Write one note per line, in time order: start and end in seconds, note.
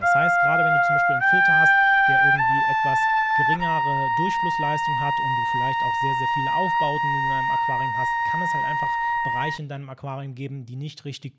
0.00 1.19 F5
1.19 2.37 G5
2.37 3.57 A5
3.59 9.58 A#5